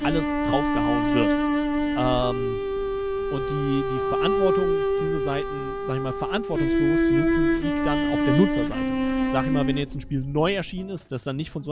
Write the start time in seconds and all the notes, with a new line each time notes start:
0.00 D4
2.19 G4
6.55 E4
7.62 D4
8.71 C4